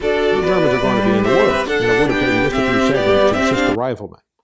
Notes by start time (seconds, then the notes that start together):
0.00 D4 F#4 A4 D5
0.42 B3 B4
0.82 G3 G4
1.23 C4 C5 E5
1.47 B4
1.66 D4 A4 F#5
2.08 B3 G4 G5
2.50 C4 E5
2.94 G3 B3 D5
3.33 C4 E5
3.53 D4 F5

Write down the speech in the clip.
The Germans are going to be in the woods, and it would have taken just a few seconds to assist the rifleman.